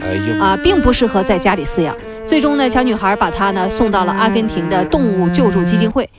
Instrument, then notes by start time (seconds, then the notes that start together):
cello
0.00 D#4
0.46 D4
0.97 C4
1.49 A#3
2.02 A3
2.97 A#3
3.42 A3
3.95 G3
4.40 D#3
4.92 F3